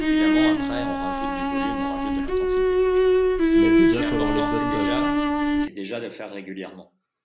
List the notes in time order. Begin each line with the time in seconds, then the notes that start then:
0.00 D#4
0.56 C#4
2.28 F#4
3.38 E4
3.98 D4